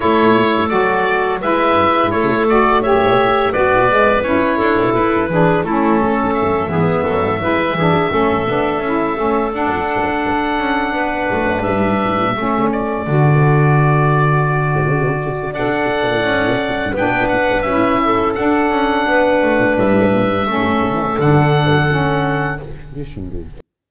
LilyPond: <<
  \new Staff \with { instrumentName = "oboe" } { \time 4/4 \tempo 4 = 85 cis''4 d''4 e''4 cis''8 d''8 | e''4 d''4 cis''4 b'4 | a'4 e''2.~ | e''4. fis''2~ fis''8~ |
fis''8 e''4. d''2~ | d''2 fis''2 | g''8 fis''8 e''4 fis''2 | e''2 fis''2 | }
  \new Staff \with { instrumentName = "clarinet" } { \time 4/4 a'2 b'4 a'4 | cis''4 b'4. a'4 gis'8 | e'8 a'4 gis'8 a'8 b'8 gis'8 a'8~ | a'2.~ a'8 b'8~ |
b'4. a'2~ a'8~ | a'2 d''2 | b'4. a'4. b'4~ | b'4 a'2. | }
  \new Staff \with { instrumentName = "saxophone" } { \time 4/4 e'4 fis'4 e'4. fis'8 | g'4 fis'8 gis8 e'4. d'8 | cis'4. b4 e'8 d'8 cis'8 | d'8 e'8 cis'8 d'2~ d'8~ |
d'4. cis'4 fis'4.~ | fis'2 a'2 | d'4 e'4 d'2~ | d'4 cis'4 d'4 cis'4 | }
  \new Staff \with { instrumentName = "double bass" } { \time 4/4 a4 fis4 gis4 a4~ | a4 b4 cis'8 d'8 e'8 e8 | a4. e8 fis8 gis8 e8 a8 | b8 cis'8 a8 d'4. cis'8 b8 |
a8 g4 a4 d4.~ | d2 d'4 cis'4 | b4 cis'4 d'8 cis'8 b8 a8 | g4 a4 d2 | }
>>